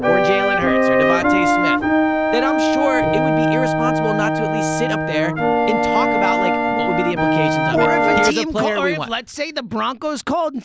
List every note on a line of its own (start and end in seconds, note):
0.00 0.59 B3
0.00 1.22 G4
0.00 0.61 D5
0.00 0.61 G5
0.60 1.19 C4
0.60 1.22 C5
0.60 1.23 D#5
1.21 1.80 D4
1.21 1.81 F4
1.21 8.00 A#4
1.21 1.80 F5
1.80 5.37 D#4
1.80 3.01 D#4
1.80 5.35 G5
3.02 5.38 D#3
5.35 7.14 A#3
5.35 7.15 D4
5.35 7.13 F5
7.14 7.74 D#3
7.14 7.75 D#4
7.14 7.75 G5
7.74 8.30 A#3
7.74 8.30 D4
7.74 8.30 F5
8.00 8.30 G#4